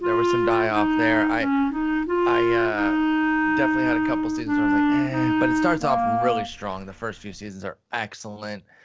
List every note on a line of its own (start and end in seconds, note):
0.00 0.68 F4
0.70 1.38 D#4
1.38 1.71 C#4
1.71 2.05 D#4
2.06 2.72 F4
2.72 4.43 D#4
4.43 5.09 D4
5.09 5.77 D#4
5.79 6.47 A#3